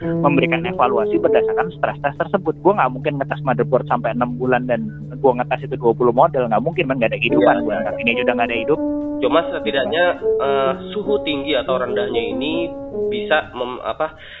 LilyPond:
\new Staff \with { instrumentName = "tuba" } { \time 4/4 \tempo 4 = 144 e4. fis8 gis4 a4 | d1~ | d1~ | d1~ |
d4. d'4 cis'4 b8~ | b8 cis'8 d'4. cis'4.~ | cis'8 a8 gis8 fis4 cis'4. | fis8 gis8 ais8 c'8 cis'4 gis4 | }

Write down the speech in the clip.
memberikan evaluasi berdasarkan stress test tersebut. Gue nggak mungkin ngetes motherboard sampai enam bulan dan gue ngetes itu 20 model, nggak mungkin, kan nggak ada kehidupan. Iya, gue iya. ini juga nggak ada hidup. Cuma setidaknya uh, suhu tinggi atau rendahnya ini bisa mem, apa